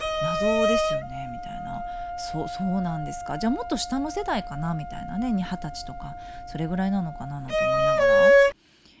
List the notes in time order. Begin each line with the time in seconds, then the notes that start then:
0.00 D#5
1.01 F5
7.49 D#5
7.98 C#5